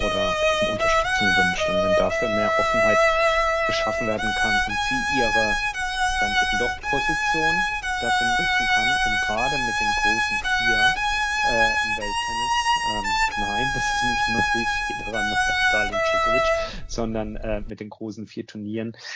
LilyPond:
\new Staff \with { instrumentName = "violin" } { \time 4/4 \tempo 4 = 115 dis''4. e''8 fis''4 dis''4 | e''1 | fis''4 gis''2 fis''4~ | fis''4 gis''2 fis''4~ |
fis''2 gis''2 | fis''4 gis''2 ais''4~ | ais''4 a''8 gis''2~ gis''8~ | gis''4 fis''4. e''4. | }